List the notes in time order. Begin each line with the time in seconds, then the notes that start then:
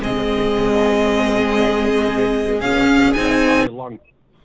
0.00 G#3 C4 G#4 D#5
2.60 C#4 F5
3.13 C4 D#4 G#5